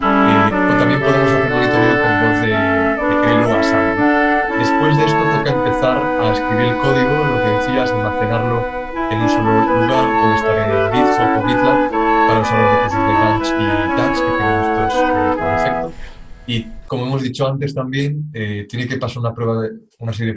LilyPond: <<
  \new Staff \with { instrumentName = "flute" } { \time 4/4 \tempo 4 = 121 a'4 d''4 e''4 fis''4~ | fis''4 e''4 d''4 e''4 | fis''4 a''2 fis''4~ | fis''1~ |
fis''2 gis''4 a''8 gis''8 | a''4 e''4 fis''4 gis''4 | a''4 gis''4 a''4 gis''4~ | gis''4 fis''2 e''4 | }
  \new Staff \with { instrumentName = "oboe" } { \time 4/4 e'4 a'2.~ | a'2~ a'8 gis'8 a'4~ | a'2 cis''4 b'4~ | b'1~ |
b'2. a'8 b'8 | cis''4. b'8 a'4 b'4 | cis''4 d''4 cis''4 b'4 | cis''2 b'8 a'8 gis'4 | }
  \new Staff \with { instrumentName = "clarinet" } { \time 4/4 cis'4 d'4 g'4 fis'8 e'8 | d'4 cis'4 d'4 e'4 | d'4 e'2 dis'4~ | dis'1~ |
dis'2 e'2~ | e'4 a'8 g'8 fis'8 e'8 d'4 | e'4 b'4 e'2~ | e'2 dis'4 b4 | }
  \new Staff \with { instrumentName = "bassoon" } { \time 4/4 g4 fis4 cis4 d4~ | d4 a4 b4 cis'4 | d'4 cis'4 a4 b4~ | b1~ |
b2 e'8 d'8 cis'8 b8 | a2 d'8 cis'8 b4 | a4 b4 cis'8 dis'8 e'8 dis'8 | cis'8 b8 a4 b4 e4 | }
>>